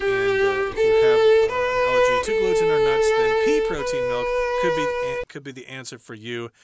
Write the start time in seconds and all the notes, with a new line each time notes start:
0.00 G4
0.76 A4
1.48 B4
2.25 A4
3.77 B4